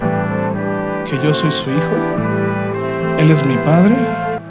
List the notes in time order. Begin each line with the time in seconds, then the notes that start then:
0.00 G3 B3 D4 G4
0.27 C4 A4
0.54 D4 G4 B4
1.08 A3 C4 F#4 C5
1.62 B3 G4 D5
1.92 D4
2.19 G3 G4 B4
2.73 C4 C5 E5
3.28 B3
3.84 A3 A4 F5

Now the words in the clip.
que yo soy su hijo, Él es mi padre